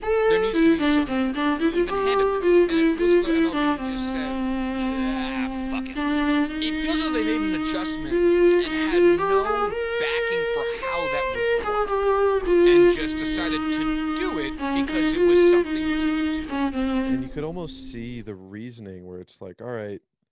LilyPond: \new Staff \with { instrumentName = "viola" } { \time 4/4 \tempo 4 = 111 a'4 e'8 d'8 c'8 d'8 e'16 f'16 g'8~ | g'8 f'8 e'8 f'8 e'8 d'8 c'4~ | c'2. d'4 | dis'2. f'4 |
dis'8 f'8 g'8 gis'8 ais'2 | c''4 ais'8 gis'8 g'4 f'4 | dis'2. cis'8 dis'8 | f'4 dis'4. cis'8 c'4 | }